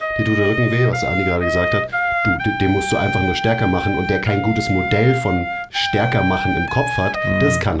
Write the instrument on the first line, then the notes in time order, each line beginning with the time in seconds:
trumpet
0.00 D#5
0.92 F5
1.40 D#5
1.92 F5
2.38 G5
4.25 F5
5.73 G5
6.68 G#5
7.13 D#5